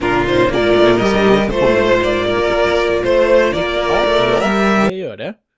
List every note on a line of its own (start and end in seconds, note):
0.00 0.48 A#2
0.00 0.25 D4
0.00 0.51 F4
0.00 0.25 A#4
0.26 0.51 D#4
0.26 0.52 C5
0.48 0.74 A#3
0.48 1.00 F4
0.48 1.49 A#4
0.48 0.98 D5
0.76 0.99 A3
0.98 1.48 G3
0.98 1.50 G4
0.98 1.48 D#5
1.48 1.99 A3
1.48 4.41 F4
1.48 2.25 C5
1.48 2.03 C5
2.02 3.03 A#3
2.02 3.03 D5
2.26 3.02 A#4
3.03 3.53 A3
3.03 3.53 C5
3.53 4.03 A#3
3.53 4.89 A#4
3.53 4.40 D5
4.05 4.42 A3
4.40 4.89 G3
4.40 4.89 G4
4.40 4.89 E5